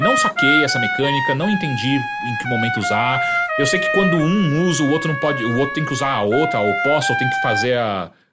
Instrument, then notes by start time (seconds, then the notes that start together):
trumpet
0.00 D#5
0.36 F5
0.67 F#5
1.02 A#5
1.40 G#5
2.45 F#5
2.81 F5
3.48 D#5
4.19 C#5
6.30 F5
7.01 G5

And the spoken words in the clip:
Não saquei essa mecânica, não entendi em que momento usar. Eu sei que quando um usa, o outro não pode. O outro tem que usar a outra, ou posso, ou tem que fazer a